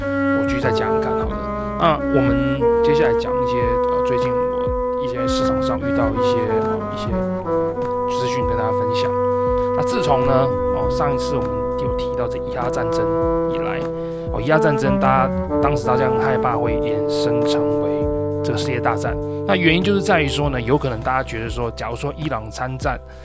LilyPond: \new Staff \with { instrumentName = "bassoon" } { \time 4/4 \tempo 4 = 93 cis'4 a4 gis4 cis'4 | ais4 b2. | c'4 cis'8 b8 a8 gis8 fis8 e8 | b1~ |
b2.~ b8 e8~ | e2~ e8 a8 g8 fis8 | d8 a4 d2~ d8~ | d1 | }